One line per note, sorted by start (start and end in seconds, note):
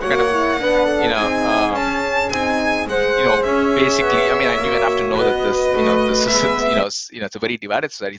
0.00 0.61 A#3
0.00 0.29 F#4
0.00 0.58 C#5
0.00 1.14 F#5
0.30 0.58 E4
0.59 1.16 B3
0.59 1.16 D4
0.59 0.85 B4
0.85 1.14 A4
1.14 1.71 C4
1.14 1.74 D#4
1.14 2.88 G#4
1.14 1.71 G#5
1.71 2.28 C#4
1.71 2.31 C#4
1.71 2.29 A5
2.29 2.85 C4
2.29 2.87 D#4
2.29 2.86 G#5
2.85 3.43 G#3
2.85 4.59 G#4
2.85 3.46 C5
2.85 3.43 F#5
3.43 4.00 C#4
3.43 5.17 C#5
3.43 5.14 E5
4.00 4.57 B3
4.58 5.15 A#3
4.58 6.30 F#4
5.16 5.73 B3
5.16 6.60 B4
5.16 6.26 D#5
5.75 6.32 A3
6.26 6.83 B3
6.26 6.83 E5
6.32 6.83 G#3
6.60 6.83 E5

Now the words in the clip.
to kind of, you know, um, you know, basically i mean i knew enough to know that this you know this you know you know it's a very divided society.